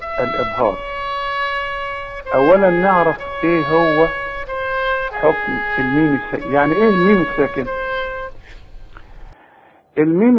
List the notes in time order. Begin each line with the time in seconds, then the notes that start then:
0.00 E5
0.63 C#5
2.25 C5
2.54 G#4
3.19 C#5
4.47 C5
5.11 G#4
6.40 C#5
7.65 C5